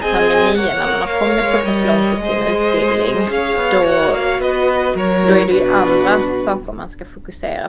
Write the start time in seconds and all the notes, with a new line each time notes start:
0.00 C4 G#4 D#5 G#5
0.54 A#3 A#4 C#5 F#5
1.06 F5
1.40 G#3
1.64 G3 D#5
2.16 G#3 G#4
2.23 C5
3.28 C#4 C#5 F5
3.55 B3
3.83 A#3 F#4 F#5
4.14 F5
4.38 B3 B4 D#5
4.94 F#3 A#4 C#5
5.24 E4
5.49 B2 D4 F#4 B4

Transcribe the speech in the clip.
termin 9 när man har kommit så pass långt i sin utbildning då, då är det ju andra saker man ska fokusera